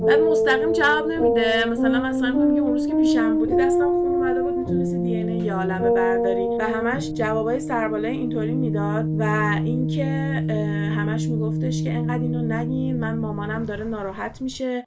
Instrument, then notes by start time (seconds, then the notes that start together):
tuba
0.00 A3
1.19 A#3
1.77 C4
2.33 D4
2.88 D#4
3.50 F4
4.66 F3
5.78 A#3
6.93 D#3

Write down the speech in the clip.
بعد مستقیم جواب نمیده. مثلا مثلا میگه اون روز که پیشم بودی دستم خون اومده بود می‌تونستی دی ان ای عالمه برداری. و همش جوابای سربالای اینطوری می‌داد. و اینکه همش میگفتش که انقدر اینو نگین من مامانم داره ناراحت میشه.